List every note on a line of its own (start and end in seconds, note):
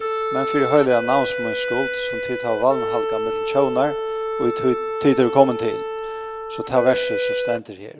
0.00 0.87 A4
0.87 2.66 B4
2.67 6.70 A4
6.72 7.59 B4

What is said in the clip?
men for høyliga navnsmåns skuld, som tid har valnhalga mellom tjånar, og i tid er kommet til. Så ta verset som stender her.